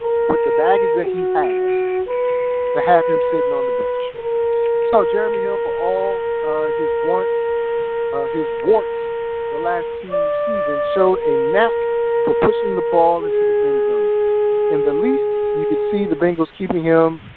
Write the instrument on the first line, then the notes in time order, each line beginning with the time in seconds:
horn
0.00 A#4
1.03 F#4
2.06 B4
4.14 A#4
10.08 D5
11.12 A#4
13.18 G#4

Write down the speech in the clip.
with the baggage that he has to have him sitting on the bench. So Jeremy Hill, for all uh, his warrants, uh, his warts the last two seasons, showed a knack for pushing the ball into the end zone. In the least, you could see the Bengals keeping him